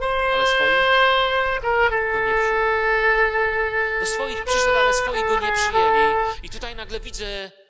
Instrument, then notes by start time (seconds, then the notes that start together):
oboe
0.00 C5
1.63 A#4
1.90 A4
4.46 B4
5.12 A4
5.41 G#4
5.72 A4